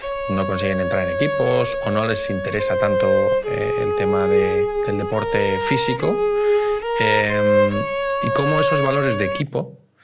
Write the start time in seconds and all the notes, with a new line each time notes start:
0.00 C#5
2.58 C5
3.42 G#4
5.13 A#4
6.01 G#4
6.81 A#4
7.28 C5
7.71 C#5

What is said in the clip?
no consiguen entrar en equipos o no les interesa tanto eh, el tema del deporte físico. Em, y cómo esos valores de equipo,